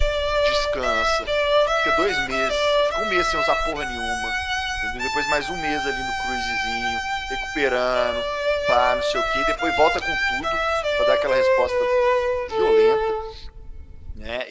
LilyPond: \new Staff \with { instrumentName = "violin" } { \time 4/4 \tempo 4 = 144 d''2 e''4 d''4 | e''4 fis''8 e''8 d''4 e''4~ | e''4 fis''2. | a''4 g''2.~ |
g''2. d''4~ | d''2 e''4 f''4 | g''4 e''4 d''4 c''4 | b'2 a'2 | }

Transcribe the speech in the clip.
descansa, fica dois meses, fica um mês sem usar porra nenhuma. Entendeu? Depois mais um mês ali no cruisezinho, recuperando, pá, não sei o quê, depois volta com tudo para dar aquela resposta violenta, né?